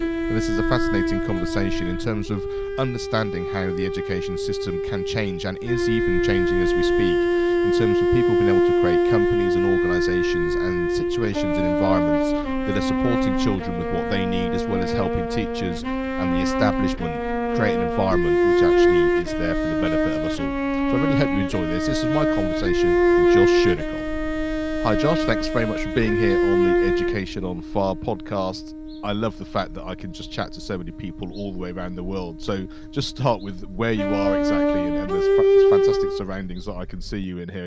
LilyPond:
\new Staff \with { instrumentName = "viola" } { \time 4/4 \tempo 4 = 53 e'2 g'2~ | g'4 f'2.~ | f'2 d'4 c'4 | ais2 c'4 ais4 |
f'4 dis'4 cis'4 dis'4 | f'4 dis'2 f'4 | dis'1~ | dis'2 d'4 g'4 | }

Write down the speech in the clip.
This is a fascinating conversation in terms of understanding how the education system can change and is even changing as we speak, in terms of people being able to create companies and organizations and situations and environments that are supporting children with what they need, as well as helping teachers and the establishment create an environment which actually is there for the benefit of us all. So I really hope you enjoy this. This is my conversation with Josh Chernikoff. Hi, Josh. Thanks very much for being here on the Education on Fire podcast. I love the fact that I can just chat to so many people all the way around the world. So just start with where you are exactly, and, and there's fa- fantastic surroundings that I can see you in here.